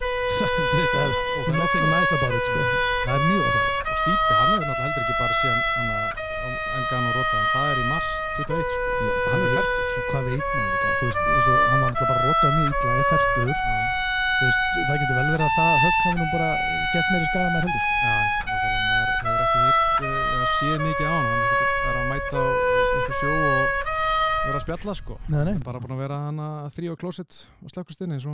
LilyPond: \new Staff \with { instrumentName = "oboe" } { \time 4/4 \tempo 4 = 78 b'2 cis''4 b'4 | cis''4 dis''4 e''2 | dis''2. b'4~ | b'4. cis''4 d''4 e''8~ |
e''8 cis''4 fis''2~ fis''8 | a''4 fis''2 gis''4 | fis''4 e''4 dis''4 cis''4~ | cis''4 b'4 cis''4 dis''4 | }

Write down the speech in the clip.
það er, er Óþægilegt, nothing sko. nice about it sko. Nei. það er mjög óþægilegt og Stípi, hann hefur náttúrulega heldur ekki bara síðan hann að Engano Róta, en það er í mars 21 sko, Já, og hann er veit- færtur og hvað veit maður líka, þú veist, eins og hann var náttúrulega bara rotað mjög illa, er fertur þú veist, það getur vel verið að það högg hafi nú bara gert meiri skada með heldur sko. já, nokkulega, maður hefur ekki heyrt uh, séð mikið á hann, hann er, ekki, er að mæta á einhver sjó og vera að spjalla sko, Nei, nei. Hann er bara búin að vera hann að þrýja klósett og slökkast inn eins og